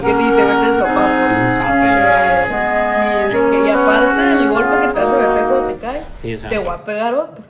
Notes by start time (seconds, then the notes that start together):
0.00 A#3 C#4 A#4 F#5
0.83 C4 D#4 G#4
1.63 C#4 F5
2.47 G#3 B3 D#5
3.30 A#3 C#4 C#5
3.70 B3 F#4
4.12 C#4 G#4
4.54 C#3 B3 F4
4.93 D#3 A#3 D#4 F#4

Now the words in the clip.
que- y te mete el sopapo. Y un zape. Eh, sí, de que, y aparte del golpe que te vas a meter cuando te caes, Sí, te voy a pegar otro.